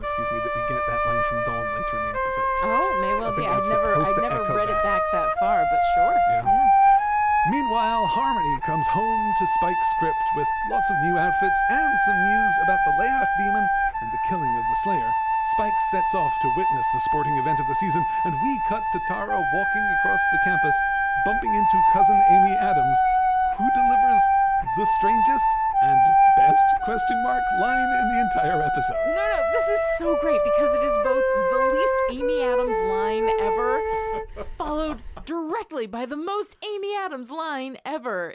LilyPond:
\new Staff \with { instrumentName = "flute" } { \time 4/4 \tempo 4 = 56 d''2 c''4 d''4 | dis''4 f''4 g''8 gis''8 ais''4 | a''2 g''2~ | g''4 a''2.~ |
a''2 g''2 | a''8 g''8 fis''4 g''4 a''4 | g''4 fis''2 e''4 | d''4 c''4 b'8 a'4. | }